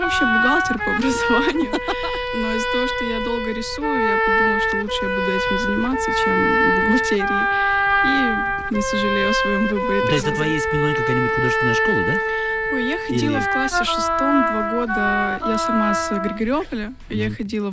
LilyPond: \new Staff \with { instrumentName = "oboe" } { \time 4/4 \tempo 4 = 117 fis'4. gis'8 ais'4 b'4~ | b'2.~ b'8 a'8~ | a'4. b'2 a'8~ | a'2 g'2~ |
g'4 c''2 b'4 | a'1~ | a'2 g'8. f'16 e'4~ | e'4 fis'4 e'2 | }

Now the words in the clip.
вообще бухгалтер по образованию, но из-за того, что я долго рисую, я подумала, что лучше я буду этим заниматься, чем бухгалтерией. И не сожалею о своем выборе. То есть за твоей спиной какая-нибудь художественная школа, да? Ой, я ходила Или- в классе шестом два года. Я сама с Григориополя. Я Мгм. ходила